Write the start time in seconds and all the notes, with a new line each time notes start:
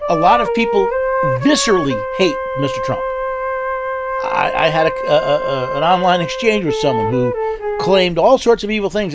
0.00 D5
0.45 A#4
0.90 C5
1.39 C#5
1.88 C5
6.65 A4
7.11 B4
7.34 A4
7.59 G#4